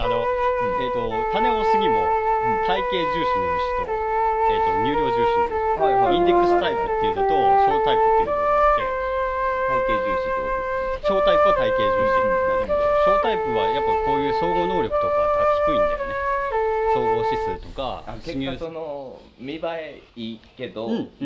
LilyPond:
\new Staff \with { instrumentName = "flute" } { \time 4/4 \tempo 4 = 109 b'2 a'2~ | a'4 b'2 a'4~ | a'4 ais'4 a'8 g'8 f'4 | ais'8 a'8 g'4 a'4 d''4 |
c''1 | d''4 c''2 d''4 | a'2. d''4~ | d''4 cis''4 a'2 | }